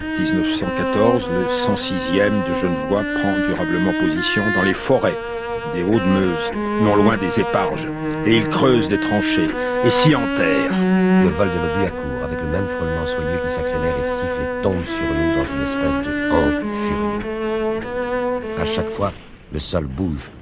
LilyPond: \new Staff \with { instrumentName = "cello" } { \time 4/4 \tempo 4 = 101 dis'4 c'4 b4 c'4~ | c'4 d'4 dis'4 f'4 | ais2 c'8 ais8 gis4 | ais4 dis2 dis'4 |
b4 cis'4 fis4 ais4 | b1~ | b4 e'4 cis'4 d'4 | gis4 a4 b4 a4 | }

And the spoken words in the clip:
1914, le 106e de Genevois prend durablement position dans les forêts des Hauts-de-Meuse, non loin des éparges, et il creuse des tranchées et s'y enterre. Le vol de l'obus accourt avec le même frôlement soyeux qui s'accélère et siffle et tombe sur nous dans une espèce de han furieux. À chaque fois, le sol bouge